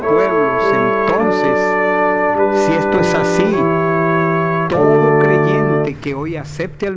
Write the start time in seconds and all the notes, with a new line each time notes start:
0.00 A3 E4 A4 C#5
0.61 G3
1.16 F#3 D4 D5
2.34 G3 G4 B4
2.97 F3
3.51 E3 E4 C#5
4.71 D3 A3 F#4 D5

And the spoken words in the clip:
pueblos. Entonces, si esto es así, todo creyente que hoy acepte al